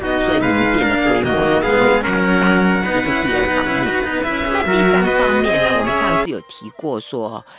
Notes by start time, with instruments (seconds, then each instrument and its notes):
0.00 cello B3 D#4, trumpet F#4, violin D#5
0.22 cello A#3
0.40 cello G#3, trumpet B4, violin F5
0.80 cello A#3 D4, trumpet A#4
1.04 trumpet G#4
1.23 cello D#3 A#3, trumpet F#4, violin D#5
1.62 cello G#3 B3, trumpet G#4, violin F5
2.01 cello F#3 C#4, trumpet A#4, violin F#5
2.83 cello B3 D#4, trumpet B4
3.04 cello C#4 E4
3.25 cello D#4 F#4
3.46 cello B3 D#4
3.64 cello C#4 E4
3.83 cello D#4 F#4
4.03 cello B3 D#4
4.22 cello E4, violin E5
4.28 cello C#4
4.45 cello G#4
4.65 cello F#3 F#4, trumpet A#4
5.03 cello B3, trumpet B4, violin D#5
5.43 cello C4 G#4, trumpet D#5
5.84 cello C#4, trumpet C#5, violin E5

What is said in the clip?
所以民变的规模也不会太大哦，这是第二方面。那第三方面呢？我们上次有提过说，